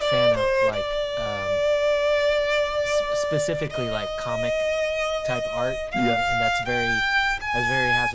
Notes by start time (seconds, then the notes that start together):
0.00 D5
0.35 C5
0.73 D5
3.69 D#5
5.91 F5
6.65 G5
7.41 G#5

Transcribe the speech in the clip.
fan of like um, s- specifically like comic type art, and, Yeah. and that's very that's very has